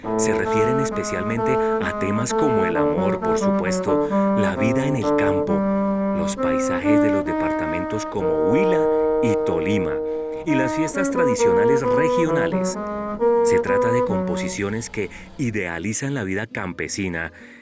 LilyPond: \new Staff \with { instrumentName = "bassoon" } { \time 4/4 \tempo 4 = 132 a,4 a4 gis4 a4 | gis4 a4 d8 fis8 a8 g8 | fis8 d8 g4 c4 d4 | g2 c'4 d'4 |
dis'2 dis2~ | dis2. dis'4 | cis'8 b8 ais4 b4 e8 fis8 | gis4 ais4 b4 fis4 | }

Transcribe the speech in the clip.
se refieren especialmente a temas como el amor, por supuesto, la vida en el campo, los paisajes de los departamentos como Huila y Tolima y las fiestas tradicionales regionales. Se trata de composiciones que idealizan la vida campesina